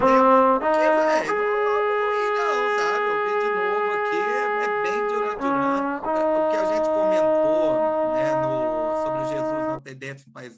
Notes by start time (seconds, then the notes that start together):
0.00 C4
0.60 D#4
1.27 G#4
5.39 C#4
6.05 D#4